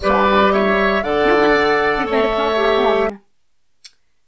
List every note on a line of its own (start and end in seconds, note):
0.01 1.03 G3
0.01 1.03 G4
0.01 0.53 B4
0.01 0.52 D5
0.52 1.03 C#5
0.52 1.03 E5
1.03 2.06 D3
1.03 2.56 A4
1.03 2.06 D5
1.03 2.06 F#5
2.06 3.09 A3
2.06 3.09 C#5
2.06 3.09 E5
2.56 3.08 G4